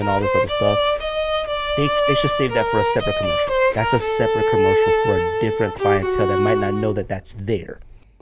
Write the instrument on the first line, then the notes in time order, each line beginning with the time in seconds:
violin
0.00 A#4
0.21 C5
0.48 D5
0.99 D#5
1.47 D5
2.48 A#4
2.99 D#5
3.24 D5
3.48 C5
3.77 A#4
4.00 A4
5.78 G4
6.01 F#4